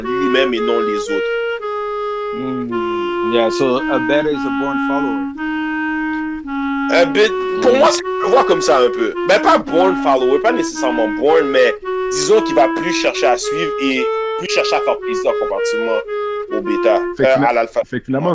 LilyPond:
\new Staff \with { instrumentName = "clarinet" } { \time 4/4 \tempo 4 = 112 fis'4 gis'4 ais'4 gis'4~ | gis'4 f'2 dis'4 | cis'2 dis'2 | cis'4. fis'4 f'8 fis'4~ |
fis'4 f'8 dis'8 cis'4 fis'8 e'8 | dis'4 gis'4 fis'4 e'4~ | e'8 fis'8 gis'4 a'4 gis'4 | fis'8 gis'8 ais'4 gis'8. fis'16 f'4 | }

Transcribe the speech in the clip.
lui-même et non les autres. Mm, yeah, so a beta is a born follower. Euh, pour Mm. moi, c'est- le vois comme ça un peu. Ben, pas born follower, pas nécessairement born, mais disons qu'il va plus chercher à suivre et plus chercher à faire plaisir comparativement au bêta, euh, à l'alpha. Fait que finalement,